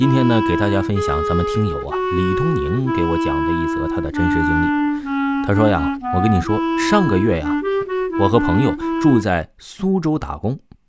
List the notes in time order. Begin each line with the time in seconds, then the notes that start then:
0.00 E4
0.92 G#4
1.88 F#4
2.83 E4
4.11 D4
5.02 C#4
5.50 D4
5.72 C#4
6.00 B3
6.44 E4
7.40 D4
7.62 G4
7.86 F#4
8.09 E4
8.31 D4
8.77 E4